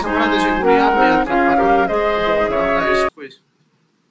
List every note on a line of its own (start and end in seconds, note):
0.00 0.60 G#3
0.00 0.61 D#4
0.00 0.65 C5
0.00 0.63 G#5
0.60 0.91 A#3
0.60 0.92 C#4
0.60 1.25 A#4
0.60 1.24 F#5
0.95 1.25 C4
0.95 1.26 D#4
1.25 1.87 C#4
1.25 1.56 F4
1.25 1.56 G#4
1.25 1.87 F5
1.56 1.87 G4
1.56 1.88 A#4
1.87 2.47 G#3
1.87 2.81 G#4
1.87 2.50 C5
1.87 2.49 D#5
2.47 3.09 C#3
2.47 3.09 C#5
2.47 2.80 E5
2.80 3.09 F#4
2.80 3.09 D#5